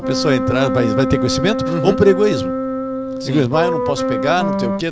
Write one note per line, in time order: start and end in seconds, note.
0.00 3.50 C4
3.50 3.94 B3
3.94 4.37 C4
4.37 4.81 G3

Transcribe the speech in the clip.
pessoa entrar vai, vai ter conhecimento, ou por egoísmo. Egoísmo, ah, eu não posso pegar, não tem o quê,